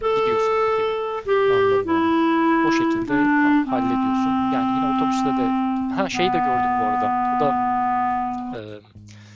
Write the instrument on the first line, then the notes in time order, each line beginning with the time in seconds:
clarinet
0.01 A4
1.25 G4
1.84 E4
3.06 D4
3.65 C4
6.12 B3